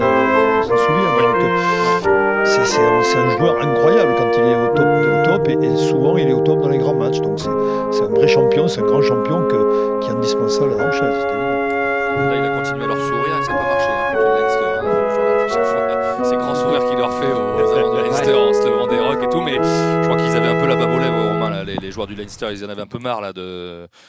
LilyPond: <<
  \new Staff \with { instrumentName = "trumpet" } { \time 4/4 \tempo 4 = 89 c''4 d''4 c''4 ais'4 | c''4 d''2 f''4 | dis''1~ | dis''1 |
f''2. cis''4 | gis''4 fis''4 e''2 | dis''1~ | dis''4 e''2. | }
  \new Staff \with { instrumentName = "horn" } { \time 4/4 g'8 a'8 ais'4. a'8 g'4 | f'1 | g'2. gis'4 | ais'4 gis'2.~ |
gis'1 | cis''2 b'4 cis''4 | b'1~ | b'1 | }
  \new Staff \with { instrumentName = "trombone" } { \time 4/4 e'4 f'2 d'8 dis'8 | d'8 c'8 ais2.~ | ais2. c'4 | ais4 c'2. |
cis'1 | f'4 fis'4 gis'4 fis'4~ | fis'2. gis'4 | a'8 fis'8 gis'2. | }
  \new Staff \with { instrumentName = "tuba" } { \time 4/4 c'4 ais4 f4 g4 | a4 ais2 d4 | dis2. gis4 | g4 gis2. |
cis'2 cis2 | cis'4 a4 gis4 ais4 | b2 a4 gis4 | b4 e2. | }
>>